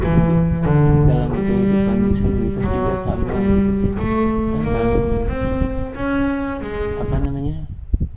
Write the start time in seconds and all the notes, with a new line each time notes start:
0.03 E3
0.65 D3
1.35 G3
2.63 F#3
3.32 G3
3.98 A3
4.63 A#3
5.28 C4
5.95 C#4
6.61 G#3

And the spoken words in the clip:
gitu gitu dalam kehidupan disabilitas juga sama gitu. Eh, apa namanya?